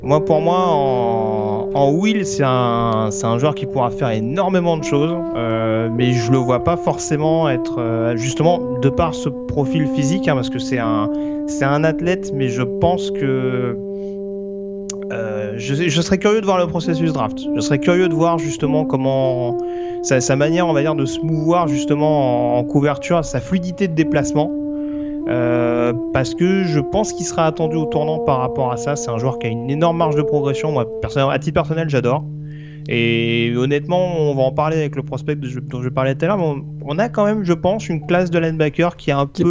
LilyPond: \new Staff \with { instrumentName = "tuba" } { \time 4/4 \tempo 4 = 50 g1 | e'4 f'4 e'4 b4 | c'4 d'4 g2~ | g2 c'8 d'8 e'8 c'8 |
f'4 e'4 d'4 cis'4 | d'4 e'4 f'4 ais4~ | ais4 a4 d2~ | d1 | }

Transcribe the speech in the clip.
Moi, pour moi, en, en Will, c'est un, un joueur qui pourra faire énormément de choses, euh, mais je le vois pas forcément être, justement, de par ce profil physique, hein, parce que c'est un, c'est un athlète, mais je pense que euh, je, je serais curieux de voir le processus draft. Je serais curieux de voir justement comment sa, sa manière, on va dire, de se mouvoir justement en, en couverture, sa fluidité de déplacement. Euh, parce que je pense qu'il sera attendu au tournant par rapport à ça. C'est un joueur qui a une énorme marge de progression. Moi, personnellement, à titre personnel, j'adore. Et honnêtement, on va en parler avec le prospect dont je parlais tout à l'heure. On, a quand même, je pense, une classe de linebacker qui est un Qui peu